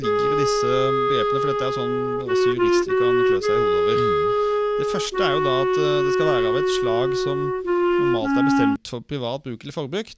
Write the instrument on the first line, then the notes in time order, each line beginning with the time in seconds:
clarinet
0.02 G#4
2.26 F#4
2.55 F4
2.85 F#4
3.39 G#4
5.11 F#4
7.64 F4
8.20 C#4